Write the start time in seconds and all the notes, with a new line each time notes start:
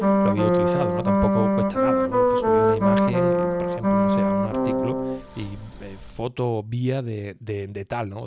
0.00 G3
0.35 F3
1.03 G3
1.74 C4
2.10 B3
2.41 A3
2.80 G3
3.11 F3
3.82 G3
4.49 C3